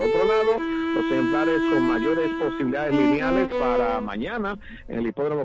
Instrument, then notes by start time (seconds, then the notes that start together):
violin
0.00 A4
0.57 E4
2.89 D4
3.19 C4
3.50 B3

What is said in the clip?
otro lado, los ejemplares con mayores posibilidades lineales para mañana en el hipódromo